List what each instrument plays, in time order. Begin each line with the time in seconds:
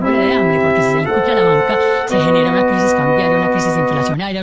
0.00 tuba C4, trombone E4, horn G4, trumpet E5
1.05 tuba A3, trombone A4, horn C5, trumpet F#5
2.08 tuba B3, trombone F#4, horn B4, trumpet D#5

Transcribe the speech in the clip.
muere de hambre, porque si se le incumple a la banca se genera una crisis cambiaria, una crisis inflacionaria,